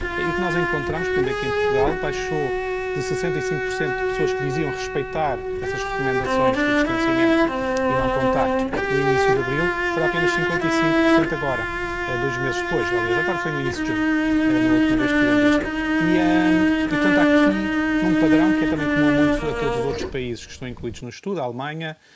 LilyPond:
\new Staff \with { instrumentName = "cello" } { \time 4/4 \tempo 4 = 96 f'4. fis'8 gis'4 fis'4~ | fis'1~ | fis'4 g'4 c'8 d'8 e'4 | c'2 g'4 f'4~ |
f'4 e'4 f'2~ | f'2 dis'2 | d'4 dis'2 d'4 | dis'2 d'4 ais4 | }